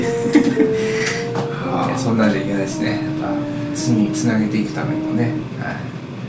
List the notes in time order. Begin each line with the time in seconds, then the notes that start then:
0.01 A#3
0.53 A3
1.06 A#3
1.61 C4
2.16 D4
2.70 D#4
3.25 D4
3.77 D#4
4.31 D#3
4.86 D#4